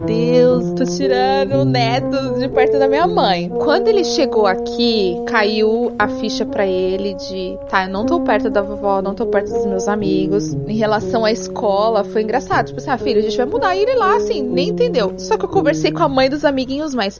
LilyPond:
\new Staff \with { instrumentName = "tuba" } { \time 4/4 \tempo 4 = 120 e4 f4 g4 c4 | c'8 b8 a4 f4 ais4~ | ais1 | c'4 cis'2. |
c'4 cis'4 fis8 gis8 ais4 | dis4 cis4 fis2~ | fis4 cis4 gis4 cis'4 | gis4 f4 fis4 dis4 | }